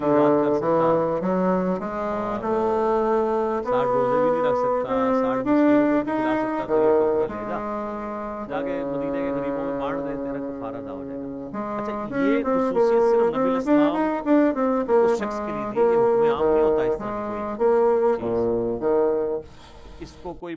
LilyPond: \new Staff \with { instrumentName = "bassoon" } { \time 4/4 \tempo 4 = 99 d4 e4 fis4 gis4 | a2 b2 | c'4 d'4 dis'4 dis4 | gis2 cis2~ |
cis2. gis4 | cis'8 c'8 ais4 c'8 d'8 dis'8 d'8 | c'8 ais8 gis4 ais4 dis4 | gis4 ais4 ais,4 dis4 | }